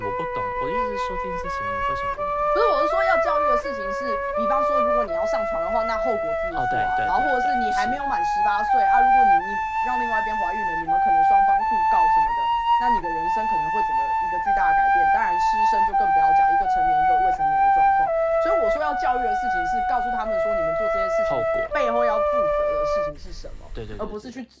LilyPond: \new Staff \with { instrumentName = "flute" } { \time 4/4 \tempo 4 = 83 b'2 cis''4 d''4 | e''8 d''8 cis''4 d''4 e''4~ | e''4 fis''2 gis''4 | g''4 a''2 g''4 |
a''4 ais''4 a''2 | g''4 a''4 g''4 fis''4 | g''4 e''4 fis''2 | e''2 d''2 | }